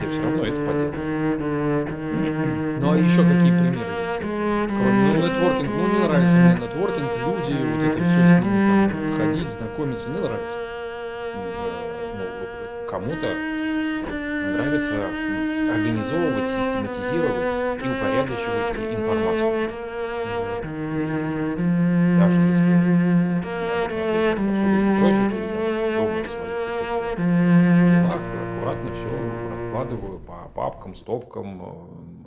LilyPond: \new Staff \with { instrumentName = "cello" } { \time 4/4 \tempo 4 = 64 dis8 d8 dis8 d8 dis4 f4 | ais8 gis8 g8 c'8 gis8 f8 ais4 | dis8 f8 g8 dis8 ais2~ | ais2 dis'4 d'4 |
dis'4 c'4 b4 c'8 ais8 | a4 ais4 dis4 f4~ | f4 ais8 a8 g4 a4 | ais4 f4 ais,2 | }